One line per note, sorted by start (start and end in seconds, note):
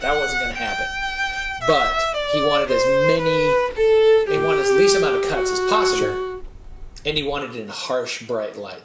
0.00 0.53 F#5
0.55 1.60 G5
1.60 2.14 E5
2.14 2.67 D5
2.67 3.18 C5
3.18 3.71 B4
3.76 4.26 A4
4.26 5.32 G4
5.34 6.40 F#4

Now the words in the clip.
That wasn't going to happen. But he wanted as many. He wanted as least amount of cuts as possible. Sure. And he wanted it in harsh, bright light.